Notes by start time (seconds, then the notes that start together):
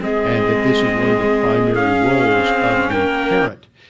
0.00 G#3 C4 G#4 D#5
1.74 C#4 F5
2.31 C4
2.90 A#3 A#4 G5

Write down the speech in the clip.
And that this is one of the primary roles of the parent